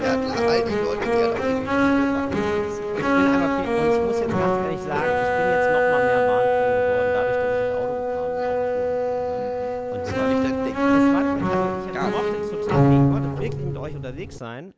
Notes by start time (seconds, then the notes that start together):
0.00 C4
0.34 A#3
0.69 G#3
1.03 A#3
1.38 C4
1.65 C#4
2.33 G#3
3.01 C#4
3.64 A#3
4.31 F#3
4.98 B3
10.10 C4
10.74 C#4
11.40 F#3
12.04 G#3
12.72 C#3